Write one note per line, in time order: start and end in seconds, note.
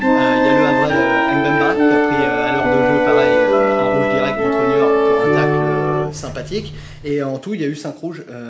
0.00 0.88 C4
0.00 0.87 D#4
0.00 0.88 C5
0.00 0.87 A5
0.87 1.75 C#4
0.87 1.74 E4
0.87 1.32 A#4
0.87 1.75 G5
1.33 2.63 A4
1.74 4.35 D4
1.74 2.15 D4
1.74 3.51 F#5
2.15 2.59 C#4
2.63 3.06 B3
2.63 4.36 B4
3.06 3.46 A3
3.46 4.33 G3
3.46 4.80 E5
4.35 5.22 A3
4.35 5.22 C#4
4.35 6.10 A4
4.80 6.10 D5
5.22 6.09 D3
5.22 6.11 F#4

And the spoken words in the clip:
Euh, il y a le Havrais euh, Mbemba qui a pris euh, à l'heure de jeu, pareil, un rouge direct contre Niort pour un tacle sympathique. Et en tout, il y a eu 5 rouges